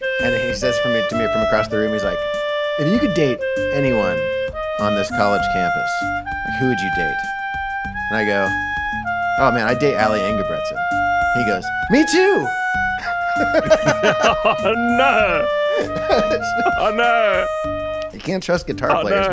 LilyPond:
\new Staff \with { instrumentName = "clarinet" } { \time 4/4 \tempo 4 = 106 c''4 d''4 e''4 d''4~ | d''2 c''2 | dis''4 f''2 g''4~ | g''2 gis''2 |
f''4 dis''2 f''4~ | f''8 fis''8 gis''4 fis''4 f''4 | dis''2 f''4 d''4 | dis''4 f''8. dis''2~ dis''16 | }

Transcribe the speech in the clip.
and he says from me to me from across the room, he's like, if you could date anyone on this college campus, like who would you date? And I go, oh man, I date Ali Ingebretson. He goes, me too. Oh no! Oh no! You can't trust guitar Oh, players, no.